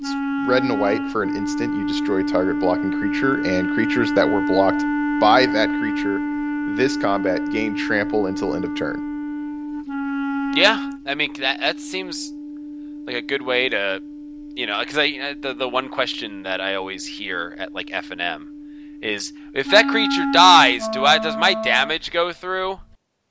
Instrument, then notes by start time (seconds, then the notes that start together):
clarinet
0.00 C#4
1.19 D4
9.85 C#4
10.97 D4
19.64 C#4
20.77 A3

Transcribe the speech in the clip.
Red and a white for an instant. You destroy target blocking creature, and creatures that were blocked by that creature this combat gain trample until end of turn. Yeah, I mean that that seems like a good way to, you know, because I the the one question that I always hear at like F and M is if that creature dies, do I does my damage go through?